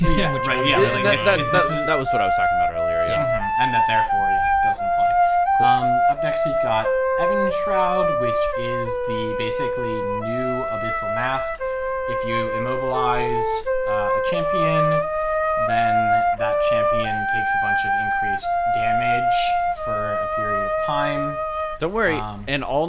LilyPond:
\new Staff \with { instrumentName = "flute" } { \time 4/4 \tempo 4 = 88 c''2 d''8 e''8 f''4 | e''4 a''4 g''4 f''4 | g''8 f''8 e''4 c''4 d''4~ | d''8 c''8 b'2 e''4~ |
e''4 c''2 a'4 | c''4 d''4 dis''4 f''4 | d''4 g''2 f''4~ | f''4 dis''2. | }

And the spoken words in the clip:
Yeah, which right, yeah, that, like, that, that, it- that, that was what I was talking about earlier. Yeah. Mhm, and that therefore, yeah, it doesn't apply. Um, up next, you've got Evenshroud, which is the basically new Abyssal Mask. If you immobilize uh, a champion, then that champion takes a bunch of increased damage for a period of time. Don't worry, Um, and all